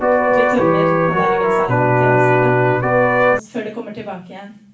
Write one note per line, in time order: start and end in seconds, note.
0.00 0.57 B3
0.00 0.57 F#4
0.00 1.14 B4
0.00 0.57 D5
0.57 1.13 E3
0.57 1.12 G4
0.57 1.68 C#5
1.12 1.67 F#3
1.12 1.40 F#4
1.12 1.68 A#4
1.41 1.69 E4
1.67 2.81 B2
1.67 2.82 D4
1.67 2.82 F#4
1.67 2.81 B4
2.81 3.39 B3
2.81 3.38 F#4
2.81 3.39 B4
2.81 3.38 D5